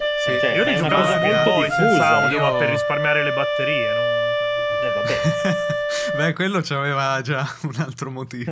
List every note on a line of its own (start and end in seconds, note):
0.00 0.84 D5
0.87 1.69 D#5
1.69 2.33 F5
2.34 2.52 D#5
2.52 6.32 D5